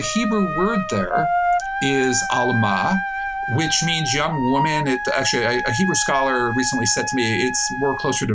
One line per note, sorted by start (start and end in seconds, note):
0.00 1.07 D#5
1.10 1.59 F5
1.59 4.27 G5
4.30 4.83 A#5
4.83 8.30 G#5